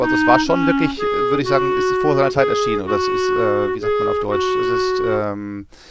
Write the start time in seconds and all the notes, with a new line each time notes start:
0.01 D#4
0.46 C#4
0.97 G#4
1.42 F#4
2.34 G#4
2.84 F#4
3.79 G#4
4.28 F#4